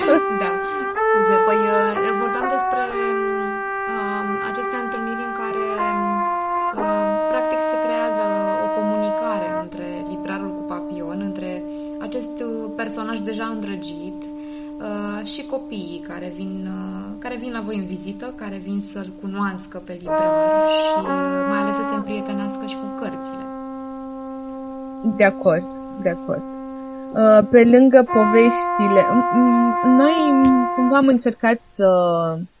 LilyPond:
\new Staff \with { instrumentName = "trombone" } { \time 4/4 \tempo 4 = 62 g'4 a'4 g'8 fis'8 g'4~ | g'2 f'4 dis'4~ | dis'2 d'2~ | d'1~ |
d'1~ | d'8. dis'4 cis'4 c'4~ c'16~ | c'1~ | c'4 f'2. | }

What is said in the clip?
da, scuze. Păi uh, vorbeam despre uh, aceste întâlniri în care uh, practic se creează o comunicare între librarul cu papion, între acest personaj deja îndrăgit uh, și copiii care vin, uh, care vin la voi în vizită, care vin să-l cunoască pe librar și uh, mai ales să se împrietenească și cu cărțile. De acord, de acord. Uh, pe lângă poveștile, noi cumva am încercat să